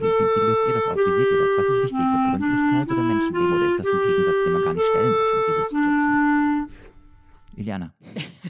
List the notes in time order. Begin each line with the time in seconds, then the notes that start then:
0.00 A4
0.95 G4
1.90 C4
2.38 D4
2.86 E4
3.32 F4
3.83 G4
4.75 A4
5.71 D4